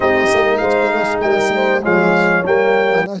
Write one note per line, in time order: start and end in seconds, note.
0.00 0.29 C4
0.00 1.81 D#4
0.00 0.59 G4
0.00 0.57 D#5
0.33 0.61 A#3
0.57 1.22 G#3
0.57 0.91 C5
0.57 1.19 F5
0.91 1.22 G#4
1.20 1.84 G3
1.20 1.52 A#4
1.20 1.82 G5
1.55 1.82 C5
1.82 2.45 F3
1.82 2.43 G#3
1.82 3.04 C#5
1.82 2.46 F5
2.45 3.06 G3
2.45 3.06 A#3
2.45 3.06 G5